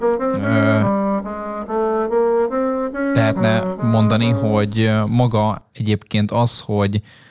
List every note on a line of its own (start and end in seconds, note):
0.00 0.18 A#3
0.18 0.39 C4
0.41 0.80 C#4
0.80 1.22 G3
1.23 1.65 G#3
1.67 2.09 A3
2.09 2.49 A#3
2.49 2.91 C4
2.93 3.35 C#4
3.35 3.76 F#3
3.76 4.18 G#3
4.19 4.61 C#3